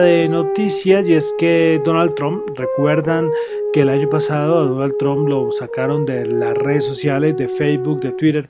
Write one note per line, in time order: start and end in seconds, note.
0.00 0.85 G4
0.87 2.59 G#4
2.59 3.02 C5
3.03 3.47 A#4
3.47 4.34 G#4
4.35 4.75 F#4
4.75 5.62 G#4
5.67 6.10 A#4
6.10 6.94 G#4
6.94 8.25 F#4